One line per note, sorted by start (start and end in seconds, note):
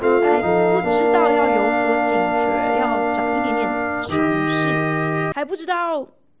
0.00 0.43 A3
0.00 0.21 C4
0.00 0.42 F4
0.00 4.10 F5
0.23 0.42 D4
0.42 0.83 F3
0.42 0.83 D#4
0.42 0.84 A4
0.83 4.08 A#3
0.83 4.08 D4
0.83 5.32 A#4
4.08 5.32 D#3
4.08 5.32 G4
4.08 5.32 D#5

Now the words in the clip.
还不知道要有所警觉，要长一点点常识，还不知道，